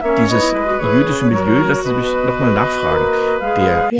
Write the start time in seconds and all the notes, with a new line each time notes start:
0.00 A#3 C#4 C#5 E5
0.27 B3 D#4 D#5
0.40 E4
0.53 G#3 B4
0.65 F#4
0.78 E3 G#4 C#5
1.05 C#3
1.30 F#3 F#4 A#4
1.83 B2 B4 D#5
2.88 A#3
3.40 G#3 G#4 F5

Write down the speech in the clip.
dieses jüdische Milieu, lassen Sie mich nochmal nachfragen. Der ja.